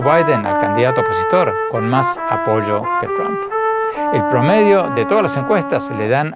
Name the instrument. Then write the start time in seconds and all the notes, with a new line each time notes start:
trombone
0.01 E4
0.44 D4
0.86 A4
1.74 G4
1.94 F4
2.16 E4
2.83 F4
3.05 G4
3.50 A4
3.95 D4
4.78 C#4